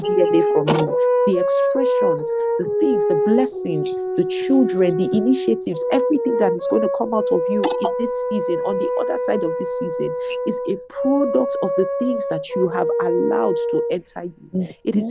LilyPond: \new Staff \with { instrumentName = "horn" } { \time 4/4 \tempo 4 = 137 gis'4. ais'8 b'4 cis''4 | b'4 ais'4 gis'2 | fis'1~ | fis'4 b'4 ais'4 cis''4 |
b'1~ | b'1~ | b'4 cis''2.~ | cis''8 b'8 ais'2. | }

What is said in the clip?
DNA from you the expressions, the things, the blessings, the children, the initiatives, everything that is going to come out of you in this season, on the other side of this season, is a product of the things that you have allowed to enter you. It is